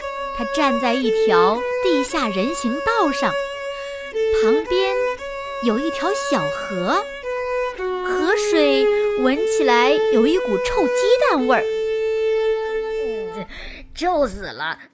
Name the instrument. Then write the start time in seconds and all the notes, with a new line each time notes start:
violin
0.00 C#5
1.02 A4
1.56 B4
2.08 C#5
4.13 A4
4.66 B4
5.18 C#5
7.23 B4
7.78 F#4
8.28 G#4
9.35 A4
10.34 B4
11.38 A4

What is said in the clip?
他站在一条地下人行道上，旁边有一条小河。河水闻起来有一股臭鸡蛋味儿，嗯，臭死了，